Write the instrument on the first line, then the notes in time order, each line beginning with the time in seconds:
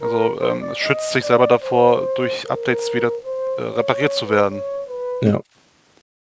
horn
0.00 A#4
0.39 C5
0.60 D5
0.79 D#5
1.21 D5
1.61 C5
2.44 A#4
3.23 C5
3.65 C#5
4.24 B4
4.48 C#5
4.87 B4